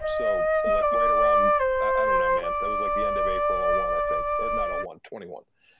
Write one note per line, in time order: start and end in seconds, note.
0.00 0.81 D#5
0.81 1.59 D5
1.59 2.40 C5
2.41 4.84 D5